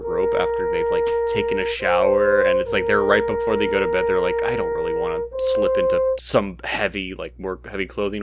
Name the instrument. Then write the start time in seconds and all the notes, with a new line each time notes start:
horn
0.00 A#4
1.79 C5
2.66 A#4
5.31 C5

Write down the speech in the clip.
robe after they've like taken a shower, and it's like they're right before they go to bed. They're like, I don't really want to slip into some heavy, like more heavy clothing